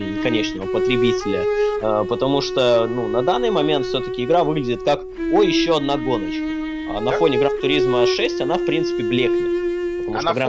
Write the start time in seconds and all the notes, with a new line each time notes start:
0.00 D#4
0.63 F#4
1.20 G#4
1.82 F#4
5.17 E4
5.76 D#4
6.97 G#4
7.59 F#4
8.17 F4